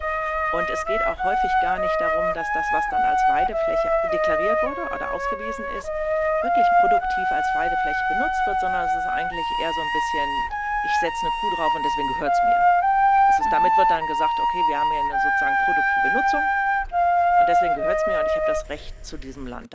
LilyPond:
\new Staff \with { instrumentName = "flute" } { \time 4/4 \tempo 4 = 103 dis''4. e''8 fis''4 dis''4 | gis''4 fis''4 e''4 dis''4 | cis''2 dis''4 f''4 | fis''1 |
ais''2 gis''4 ais''4~ | ais''4 f''4 g''4 a''4 | ais''2 g''2~ | g''4 f''4. dis''4. | }